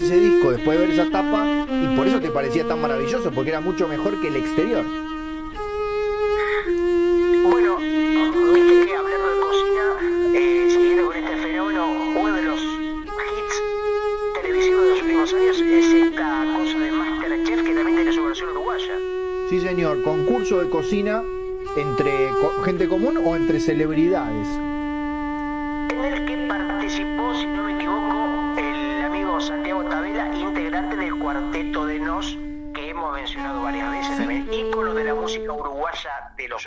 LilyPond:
\new Staff \with { instrumentName = "viola" } { \time 4/4 \tempo 4 = 54 f'8 dis'8 d'8 c'8 ais4 dis'4~ | dis'4 gis'4 f'4 dis'8 f'8 | g'4 f'4 dis'4.~ dis'16 gis'16~ | gis'4 fis'8 e'16 fis'16 e'8 dis'4 e'8~ |
e'8 fis'2. g'8~ | g'8 e'4 d'2~ d'8~ | d'1~ | d'2 cis'4 a4 | }